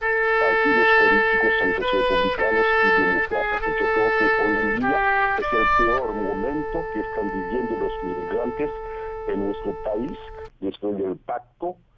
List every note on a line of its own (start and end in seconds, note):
0.01 1.81 A4
1.81 2.37 B4
2.37 3.27 A4
3.30 3.60 G#4
3.60 4.80 A4
4.81 5.41 G4
5.41 6.01 D5
6.01 10.48 A4